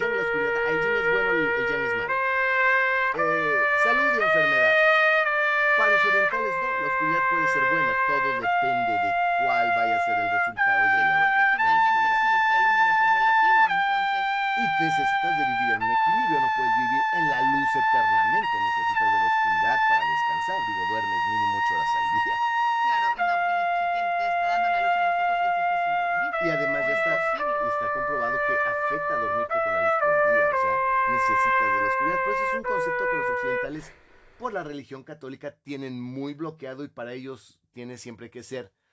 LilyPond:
\new Staff \with { instrumentName = "trumpet" } { \time 4/4 \tempo 4 = 57 ais'2 c''4 d''4 | dis''4 d''4 c''2 | f''2 g''4 a''4~ | a''4 g''2 a''4~ |
a''4. ais''8 a''4 ais''4~ | ais''2 f''2~ | f''4 e''4 d''2 | e''8 d''8 c''2 b'4 | }